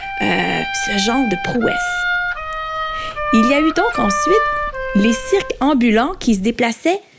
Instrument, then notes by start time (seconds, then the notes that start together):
oboe
0.00 G5
1.59 F5
2.35 D#5
3.15 D5
3.53 D#5
3.75 F5
3.94 D5
4.72 C5